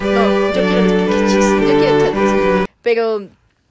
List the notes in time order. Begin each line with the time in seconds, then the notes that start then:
0.00 G3 G4 B4 D5
0.53 F#3 D4 A4
1.06 G3 B4
1.31 G4
1.59 D3 A4
1.89 F#4
2.12 G3 G4 B4
2.42 F#3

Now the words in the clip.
No, yo quiero los Pikachus. Yo quiero todo eso. Pero,